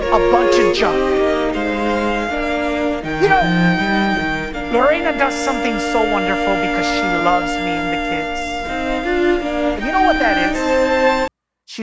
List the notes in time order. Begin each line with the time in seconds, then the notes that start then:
0.00 A#3 F4 A#4 C#5
0.40 G#4
0.77 C4 D#4 G4 D#5
1.17 A#3
1.53 G#3 C5 F5
2.27 A#3 D4 A#4
3.01 D#3 D#4 G5
3.41 F3
3.78 G3
4.19 D#3
4.52 A#3 D4 F5
8.67 C4 D#4
9.03 D4 F4
9.40 A#3 D4
9.78 D#4 G5
10.17 D4
10.53 C4 C5 A5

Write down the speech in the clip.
a bunch of junk. You know, Lorena does something so wonderful because she loves me and the kids. And you know what that is? She